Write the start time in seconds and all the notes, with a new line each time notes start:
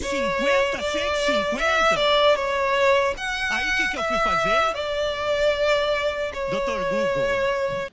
0.02 C#5
0.79 D5
1.58 E5
1.96 D5
2.35 C#5
3.17 F#5
3.97 E5
4.74 D5
6.33 C#5